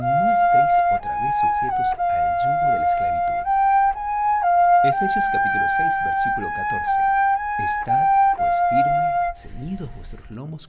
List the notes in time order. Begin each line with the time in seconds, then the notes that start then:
0.00 F5
0.99 G#5
1.69 F#5
1.97 F5
3.43 G5
3.94 G#5
4.42 F5
4.91 G5
6.39 G#5
6.86 G5
7.35 G#5
7.87 G5
8.37 F5